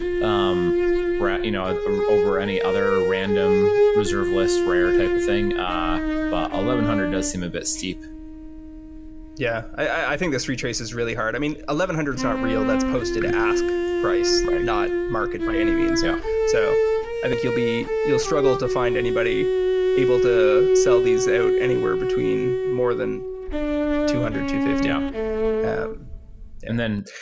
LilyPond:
\new Staff \with { instrumentName = "viola" } { \time 4/4 \tempo 4 = 74 f'2 gis'4 ais'4 | gis'4 f'2 dis'4 | d'4 dis'2.~ | dis'2. c'4 |
f'2. e'4 | a'4 ais'4 a'8 g'8 fis'4~ | fis'1~ | fis'4 d'4 cis'4 a4 | }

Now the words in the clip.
Um, you know, over any other random reserve list rare type of thing. Uh, but 1100 does seem a bit steep. Yeah, I, I think this retrace is really hard. I mean, 1100 is not real. That's posted ask price, Right. not market by any means. Yeah. So I think you'll be you'll struggle to find anybody able to sell these out anywhere between more than 200 250 Yeah. um, And then